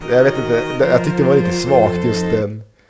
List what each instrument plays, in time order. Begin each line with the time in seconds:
0.00 cello D#3, viola F#4, violin A#4 D#5
0.81 cello F3, viola F4, violin C5
1.60 cello F2, violin A4
2.01 viola D#4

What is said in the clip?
Jag vet inte, jag tyckte det var lite svagt just den...